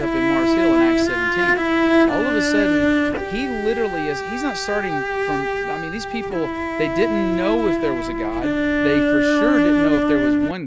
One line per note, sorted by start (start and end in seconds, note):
0.00 1.05 E4
1.05 1.56 F4
1.56 2.08 E4
2.08 3.13 D4
3.16 6.32 G4
6.32 8.42 E4
8.42 10.51 D4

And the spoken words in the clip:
up in Mars Hill in Acts 17. All of a sudden, he literally is, he's not starting from, I mean, these people, they didn't know if there was a God. They for sure didn't know if there was one